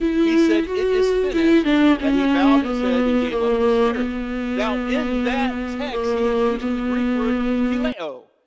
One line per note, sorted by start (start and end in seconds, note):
0.01 0.66 E4
0.66 1.32 F#4
1.33 1.64 E4
1.64 1.97 D4
2.00 2.64 C#4
2.64 3.30 B3
3.31 3.94 A#3
3.94 5.92 B3
5.93 6.58 A#3
6.61 7.92 B3